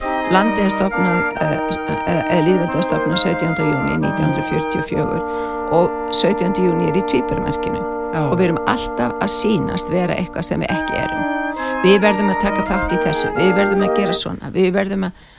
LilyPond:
<<
  \new Staff \with { instrumentName = "trumpet" } { \time 4/4 \tempo 4 = 135 dis''2 f''4 g''4~ | g''2. f''4~ | f''4 g''2 f''4~ | f''1~ |
f''1~ | f''1 | g''2 gis''4 ais''4 | dis''8 f''8 g''4 f''4 dis''4 | }
  \new Staff \with { instrumentName = "flute" } { \time 4/4 g'8 gis'8 ais'2.~ | ais'2 c''2 | ais'1~ | ais'1~ |
ais'1~ | ais'1~ | ais'2 c''4 ais'4~ | ais'8 c''8 ais'8 gis'4 g'4. | }
  \new Staff \with { instrumentName = "saxophone" } { \time 4/4 dis'2 d'4 dis'4~ | dis'1 | d'4 dis'2 d'4~ | d'1~ |
d'1~ | d'1 | dis'2. d'4 | dis'2 d'4 ais4 | }
  \new Staff \with { instrumentName = "bassoon" } { \time 4/4 c'4 g4 ais4 dis4~ | dis4 dis'8 d'8 c'8 ais8 gis4 | ais8 gis8 g8 f8 dis4 ais4~ | ais1~ |
ais1~ | ais1 | dis'4 d'4 c'4 ais8 gis8 | g8 gis8 ais4 ais,4 dis4 | }
>>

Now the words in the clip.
landið er stopnað eh, eða, eða líðveldið er stopnað 17. júni 1944 mm. og 17. júni er í tvípermerkinu Já. og við erum alltaf að sínast vera eitthvað sem við ekki erum við verðum að taka þátt í þessu við verðum að gera svona við verðum að,